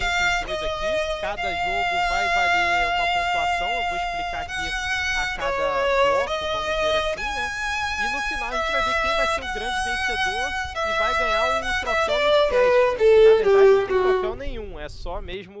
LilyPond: \new Staff \with { instrumentName = "violin" } { \time 4/4 \tempo 4 = 134 f''4 dis''2 f''4~ | f''1~ | f''2 fis''2 | cis''2 dis''2 |
gis''2. e''4~ | e''4 fis''2. | e''2 fis''8 e''8 d''4 | b'4 a'4 g'4 fis'4 | }